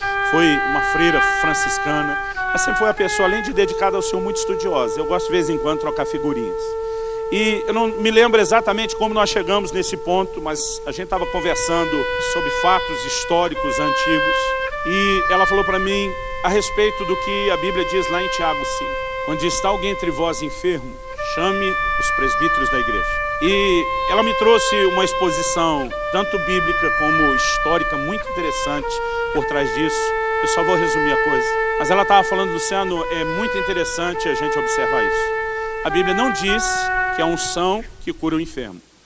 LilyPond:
\new Staff \with { instrumentName = "oboe" } { \time 4/4 \tempo 4 = 51 g'2 fis'8 gis'8 a'4~ | a'1~ | a'4. b'2 c''8~ | c''8 d''4 c''2~ c''8~ |
c''2 d''2 | c''2 d''2 | c''8 ais'8 a'2. | b'4 a'4. g'8 fis'4 | }